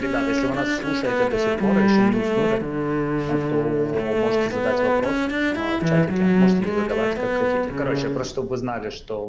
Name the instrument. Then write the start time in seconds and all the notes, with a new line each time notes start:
cello
0.00 C#4
0.55 D4
0.82 C#4
1.05 B3
1.31 A3
1.60 G3
2.12 A3
2.61 D3
3.98 A3
4.51 B3
5.03 C#4
5.30 D4
5.55 E4
5.82 E3
6.09 F#3
6.64 G#3
6.90 A3
7.16 B3
7.70 C#3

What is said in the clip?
ребята, если вы нас слушаете до сих пор и еще не уснули, а, то можете задать вопрос а, в чатике. Можете не задавать, как хотите. Короче, просто чтобы вы знали, что